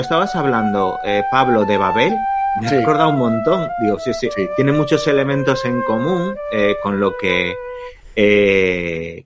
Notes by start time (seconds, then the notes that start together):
0.00 F#5
1.05 G5
1.59 A5
2.08 G5
2.63 F5
3.15 E5
3.67 F5
3.95 E5
4.24 D5
5.29 C5
6.35 D5
6.89 B4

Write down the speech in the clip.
estabas hablando, eh, Pablo, de Babel, me Sí. ha recordado un montón. Digo, sí, sí, Sí. tiene muchos elementos en común eh, con lo que eh,